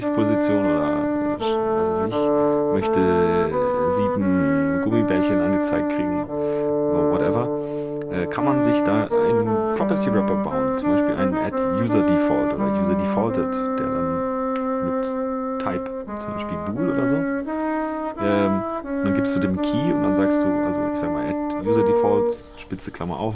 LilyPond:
\new Staff \with { instrumentName = "bassoon" } { \time 4/4 \tempo 4 = 86 d'2 a4 d4 | a4 b4 cis'4 d'4~ | d'4 d2. | d'4 ais8 a8 g4 c'8 d'8 |
c'16 dis'16 c'8 d'4 g4 c'4~ | c'2. gis4 | cis'4 dis'4 e'4 cis'4 | d'2. ais4 | }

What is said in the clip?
Position oder was weiß ich, möchte sieben Gummibärchen angezeigt kriegen, whatever. Äh, kann man sich da einen Property Wrapper bauen, zum Beispiel einen Add User Default oder User Defaulted, der dann mit Type, zum Beispiel Bool oder so, mhm. ähm, und dann gibst du dem Key und dann sagst du, also ich sag mal, add user default, Spitze Klammer auf,